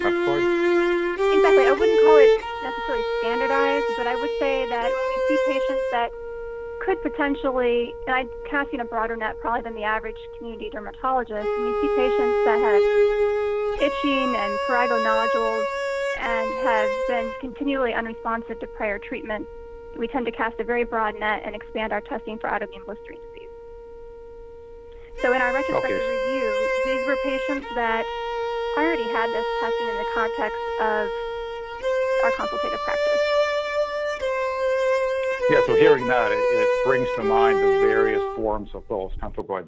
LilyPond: \new Staff \with { instrumentName = "violin" } { \time 4/4 \tempo 4 = 50 f'4 g'8 a'8 ais'2 | c''4 ais'2.~ | ais'4. gis'2 cis''8~ | cis''4. c''4 ais'4.~ |
ais'1~ | ais'4 c''2 ais'4~ | ais'2~ ais'8 c''8 d''4~ | d''8 c''4 b'16 a'16 b'4 g'4 | }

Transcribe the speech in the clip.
pemphigoid? Exactly. I wouldn't call it necessarily standardized, but I would say that when we see patients that could potentially, and I'm casting a broader net probably than the average community dermatologist, when we see patients that have itching and prurigo nodules and have been continually unresponsive to prior treatments, we tend to cast a very broad net and expand our testing for autoimmune blistering disease. So in our retrospective Okay. review, these were patients that already had this testing in the context of our consultative practice. Yeah, so hearing that, it, it brings to mind the various forms of bullous pemphigoid